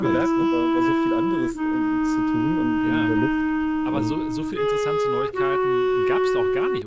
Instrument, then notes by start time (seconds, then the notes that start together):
clarinet
0.00 E4
1.54 D#4
4.54 G#4
5.33 F#4